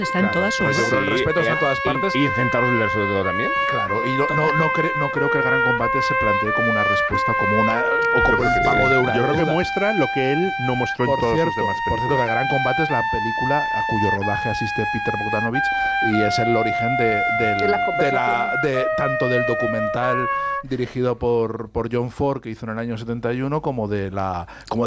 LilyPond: \new Staff \with { instrumentName = "trumpet" } { \time 4/4 \tempo 4 = 93 c''2 cis''4 c''4~ | c''4 cis''4 c''2 | ais'4 c''4 d''4 c''4 | ais'4 f''4 g''2~ |
g''4 ais''2 g''4 | a''2 gis''2 | g''4 f''2.~ | f''4 dis''2 cis''4 | }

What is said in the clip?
está en claro, todas sus yo creo que el respeto está en eh, todas y- partes. Y, en Centauros del Sur todo también. Claro, y no, no, no, cre- no creo que el gran combate se plantee como una respuesta, como una o Yo como el que pago sí. de una yo creo que muestra lo que él no mostró en por todas cierto, sus demás por películas cierto, que el Gran Combate es la película a cuyo rodaje asiste Peter Bogdanovich y es el origen de, del- De las de la, de tanto del documental dirigido por, por John Ford que hizo en el año 71 como de la como